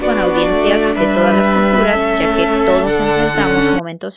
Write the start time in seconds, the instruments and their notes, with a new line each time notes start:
0.00 cello B3, viola D4, violin F#4 D5
0.50 cello A3
0.95 cello G3, violin B4 E5
1.86 cello A3, violin A4
1.92 viola C#4
2.86 cello D3, viola D4, violin F#5
3.36 viola C#4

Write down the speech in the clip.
con audiencias de todas las culturas, ya que todos enfrentamos momentos